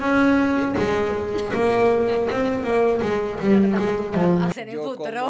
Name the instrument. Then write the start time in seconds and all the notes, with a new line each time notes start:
double bass
0.00 C#4
0.77 G#3
1.53 A#3
2.30 C4
2.63 A#3
3.02 G#3
3.40 G3
3.78 G#3
4.14 F3